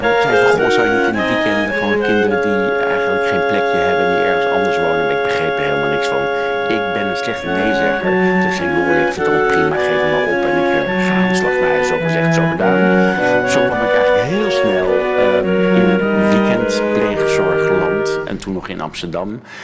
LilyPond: <<
  \new Staff \with { instrumentName = "clarinet" } { \time 4/4 \tempo 4 = 105 f''4 fis''4 gis''4. fis''8 | f''1~ | f''1~ | f''4 fis''4 a''4 gis''4 |
fis''4 gis''2 a''4~ | a''4 gis''4 fis''2~ | fis''4 cis''4 d''4 cis''4 | dis''4 b'4 ais'2 | }
  \new Staff \with { instrumentName = "clarinet" } { \time 4/4 cis''8 c''8 ais'4 dis''4 cis''8 c''8 | cis''1~ | cis''1~ | cis''2.~ cis''8 b'8 |
a'4 d''4 cis''2 | b'2 ais'4 b'8 cis''8 | d''4 cis''4 b'4 ais'4~ | ais'4. gis'8 g'2 | }
  \new Staff \with { instrumentName = "horn" } { \time 4/4 ais'8 gis'8 fis'8 f'8 dis'4 gis'4~ | gis'1~ | gis'1~ | gis'4 cis'4 fis'4 f'4 |
fis'2 f'4 fis'4~ | fis'4 e'4 cis'4 d'8 cis'8 | b4 fis'2~ fis'8 f'8 | dis'1 | }
  \new Staff \with { instrumentName = "cello" } { \time 4/4 ais4 dis'8 cis'8 c'8 ais8 gis4 | cis'1~ | cis'1~ | cis'4 a8 gis8 fis4 cis'4 |
d'8 cis'8 b4 cis'4 fis4 | b4 e4 fis4 b,4 | b4 ais4 b4 fis4 | g4 gis4 dis2 | }
>>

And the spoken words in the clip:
zei ze van, goh, zou je niet in de weekenden gewoon kinderen die eigenlijk geen plekje hebben en die ergens anders wonen. Maar ik begreep er helemaal niks van. Ik ben een slechte neezegger. Dus ik zei, joh, ik vind het gewoon prima, geef me maar op en ik ga aan slag. Nou zo gezegd, zo gedaan. Zo kwam ik eigenlijk heel snel um, in weekendpleegzorgland en toen nog in Amsterdam.